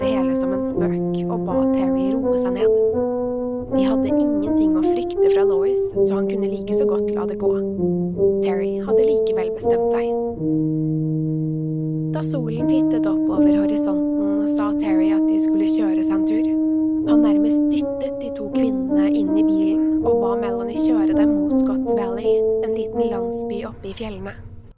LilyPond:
\new Staff \with { instrumentName = "tuba" } { \time 4/4 \tempo 4 = 81 c'4 f4 c'4 b8 a8 | b4 c'8 d'8 dis'8 f'8 g'4 | g4 gis4 g8 f8 g4 | a4 ais4 dis2~ |
dis4 dis'4 d'2 | dis'2. d'4 | cis'4 c'8 d'8 dis'4 ais4 | dis'8 d'8 c'8 ais8 a4 ais4 | }